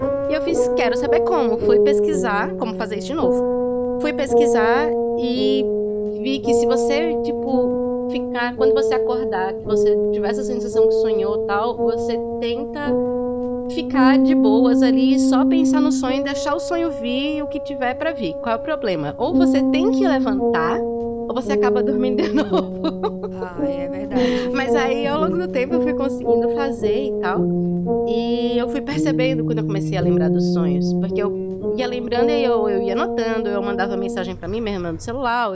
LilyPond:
\new Staff \with { instrumentName = "tuba" } { \time 4/4 \tempo 4 = 56 cis'8 b8 ais8 gis8 fis4 b4 | ais4 gis4 ais4 b4 | a4 gis4 a4 ais4 | b4 c'2 cis'4~ |
cis'2 c'4 ais4 | gis4 fis4 cis'8 b8 ais8 fis8 | b8 ais8 gis8 f8 ais4 dis4 | f4 fis8 gis8 ais2 | }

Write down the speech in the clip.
E eu fiz, quero saber como, fui pesquisar, como fazer isso de novo. Fui pesquisar e vi que se você, tipo, ficar, quando você acordar, que você tiver essa sensação que sonhou tal, você tenta ficar de boas ali, só pensar no sonho, deixar o sonho vir e o que tiver pra vir. Qual é o problema? Ou você tem que levantar, ou você acaba dormindo de novo. Ai, é verdade. Mas aí, ao longo do tempo, eu fui conseguindo fazer e tal. E eu fui percebendo quando eu comecei a lembrar dos sonhos. Porque eu ia lembrando e eu, eu ia anotando, eu mandava mensagem pra mim mesma no celular,